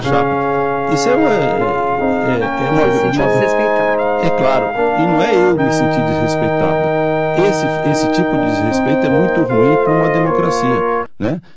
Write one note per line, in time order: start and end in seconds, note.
0.00 1.58 C#3
0.00 1.21 C#4
0.00 2.35 G#4
0.00 2.40 F5
1.22 1.60 D#4
1.58 1.97 C#4
1.58 1.99 F4
1.99 2.39 C4
1.99 2.38 D#4
2.35 3.18 A#3
2.35 3.15 C#4
2.35 3.14 A#4
2.35 3.17 G5
3.15 4.75 G#3
3.15 4.73 D#4
3.15 4.74 C5
3.15 3.96 G#5
3.98 5.56 F5
4.75 5.54 A#3
4.75 5.55 D4
4.75 8.70 A#4
5.54 7.90 D#3
5.54 9.49 D#4
5.54 9.48 G5
7.90 8.30 D#4
8.31 8.69 D4
8.69 9.08 C4
8.69 10.66 C5
9.09 9.48 A#3
9.48 10.27 A3
9.48 11.06 F4
9.48 9.86 F5
9.86 10.25 D#5
10.25 11.06 A#3
10.25 11.04 C#5
10.66 11.06 A#4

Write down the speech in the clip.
chapa. Isso é, é, é, é uma. Você se sentiu uma, desrespeitado. É claro. E não é eu me sentir desrespeitado. Esse, esse tipo de desrespeito é muito ruim para uma democracia. Né?